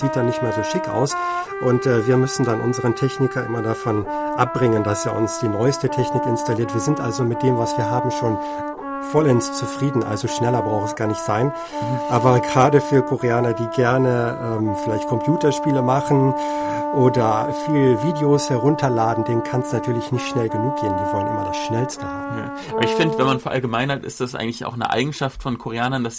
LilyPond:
\new Staff \with { instrumentName = "trombone" } { \time 4/4 \tempo 4 = 82 dis'4. f'8 g'2~ | g'4. d'8 e'2 | d'4 cis'4 d'2 | cis'2 d'4 e'4 |
d'2 e'2 | d'1~ | d'2.~ d'8 cis'8 | d'2 cis'4 a4 | }